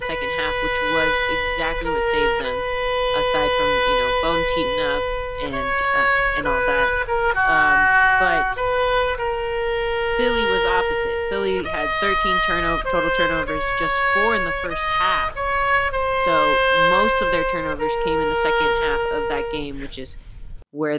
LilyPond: \new Staff \with { instrumentName = "oboe" } { \time 4/4 \tempo 4 = 98 b'2. ais'4 | b'1~ | b'4 cis''4. b'4 ais'8 | fis'2 b'4 ais'4~ |
ais'2. dis''4~ | dis''4 c''4 cis''2 | dis''4 cis''4 c''2~ | c''4 ais'2. | }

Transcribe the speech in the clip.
second half, which was exactly what saved them, aside from, you know, Bones heating up, and uh, and all that. Um, but Philly was opposite. Philly had 13 turnover total turnovers, just four in the first half. So most of their turnovers came in the second half of that game, which is where